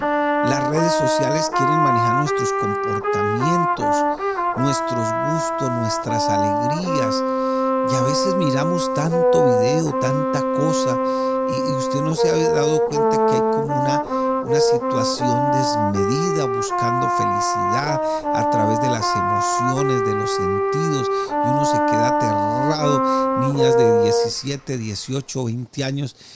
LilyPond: \new Staff \with { instrumentName = "trombone" } { \time 4/4 \tempo 4 = 79 d'4 dis'4 f'4 g'4 | gis'8 f'8 d'8 g'16 f'16 e'2 | d'4 c'2. | b4 c'2. |
ais4 a4 d'8 c'8 ais8 c'8 | d'4 g'4 f'4. dis'8 | d'4 f'4 g'2 | d'2 c'4 ais4 | }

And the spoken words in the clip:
Las redes sociales quieren manejar nuestros comportamientos, nuestros gustos, nuestras alegrías. Y a veces miramos tanto video, tanta cosa, y, usted no se ha dado cuenta que hay como una una situación desmedida buscando felicidad a través de las emociones, de los sentidos y uno se queda aterrado, niñas de 17, 18, 20 años